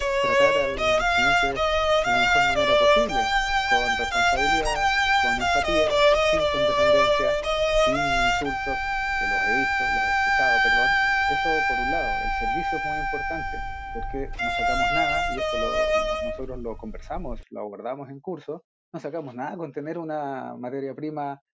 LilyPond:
\new Staff \with { instrumentName = "violin" } { \time 4/4 \tempo 4 = 117 cis''4. dis''8 f''4 dis''4 | f''4 d''4 g''2 | f''8 g''8 ais''16 g''4~ g''16 f''8 dis''8 d''8 | dis''8 d''2 dis''4 f''8~ |
f''8 g''2.~ g''8~ | g''1~ | g''1 | f''2 dis''2 | }